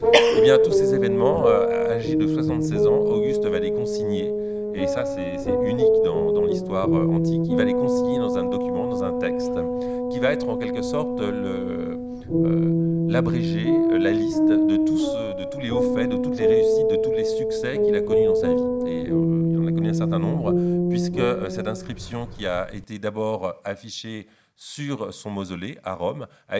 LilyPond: \new Staff \with { instrumentName = "tuba" } { \time 4/4 \tempo 4 = 88 ais8 a8 g4 ais4 dis4 | gis2. cis'4 | b8 a8 gis8 fis8 e4 b4~ | b1~ |
b2 e2 | e'4 dis'4 cis'4 b4 | a2 gis8 a8 b4 | e2 f4 fis4 | }